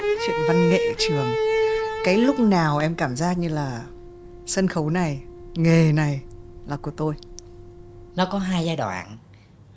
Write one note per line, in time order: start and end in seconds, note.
0.00 0.16 G#4
0.16 0.93 A#4
0.97 2.51 A4
2.51 8.65 F4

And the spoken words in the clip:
chuyện văn nghệ ở trường cái lúc nào em cảm giác như là sân khấu này, nghề này là của tôi? Nó có hai giai đoạn.